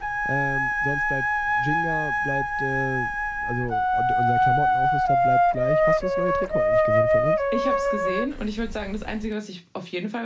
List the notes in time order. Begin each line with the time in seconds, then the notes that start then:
0.00 G#5
3.68 F#5
5.07 F5
5.53 D#5
6.00 C#5
6.49 D#5
7.37 C#5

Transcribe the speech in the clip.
Ähm, sonst bleibt Jinga, bleibt äh, also unser Klamottenausrüster bleibt gleich. Hast du das neue Trikot eigentlich gesehen von uns? Ich habe es gesehen und ich würde sagen, das Einzige, was sich auf jeden Fall